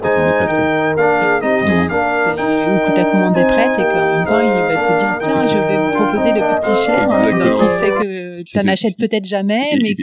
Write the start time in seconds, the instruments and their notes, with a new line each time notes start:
0.00 tuba G#3, trombone D#4, horn C5, trumpet G#5
0.47 tuba D#3, horn A#4, trumpet G5
0.96 tuba A#3, trombone D4, trumpet F5
1.19 horn G#4
1.41 tuba C4, trombone D#4, horn G4, trumpet D#5
1.66 horn D#4, trombone G#4
1.88 tuba A#3, trombone D4, horn A#4, trumpet F5
2.36 trombone D#4, tuba D#4, trumpet G5
2.84 tuba D4
3.32 tuba C4, horn C5, trumpet G#5
3.77 tuba A#3, horn G4, trumpet G5
4.25 tuba G#3, horn C5, trumpet F5
4.73 tuba A#3, trombone D4, horn A#4
5.19 tuba D#3, trombone D#4, trumpet G5
5.68 tuba D#4
5.89 tuba D4, trombone F4
6.16 tuba C4, trombone D#4, horn D#5
6.37 tuba A#3, trombone D4
6.62 tuba A3, trombone C4, trumpet F5
6.84 tuba B3, trombone D4, horn D5
7.09 tuba C4, trombone D#4, trumpet D#5
7.32 trombone G4, horn C5
7.58 tuba F3, trombone G#4, trumpet D5
7.78 tuba G3, trombone G4, horn B4
7.94 trombone F4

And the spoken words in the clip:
que ta commande est prête, quoi. Exactement. Hmm. C'est ou que ta commande est prête et qu'en même temps il va te dire tiens je vais vous proposer le petit cher donc il sait que tu n'en achètes peut-être jamais mais que...